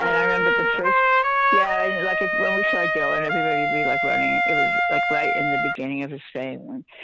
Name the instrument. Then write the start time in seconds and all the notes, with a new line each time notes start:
trumpet
0.00 A#4
0.83 C5
1.23 C#5
1.66 D#5
3.28 F5